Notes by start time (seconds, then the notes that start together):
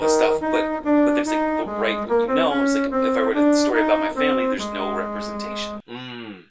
0.00 D#3
0.40 D#4
0.84 D4
1.25 D#4
1.65 G#3
2.08 A#3
2.27 C4
2.48 C#4
2.90 C4
3.33 D4
3.72 D#4
4.15 C4
4.57 G#3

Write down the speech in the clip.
this stuff. But but then it's like, but write what you know. It's like if I write a story about my family, there's no representation. Mm,